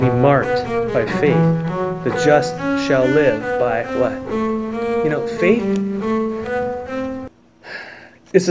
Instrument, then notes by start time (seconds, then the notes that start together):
double bass
0.00 B2
0.43 B3
0.65 A#3
0.87 G#3
1.10 F#3
1.27 E3
1.68 F#3
2.14 B3
2.57 C#4
3.01 D4
3.40 B3
3.83 C4
4.30 A3
4.73 A#3
5.36 A3
5.58 G3
6.01 A3
6.44 B3
6.86 C4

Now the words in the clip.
to be marked by faith. The just shall live by what? You know, faith. This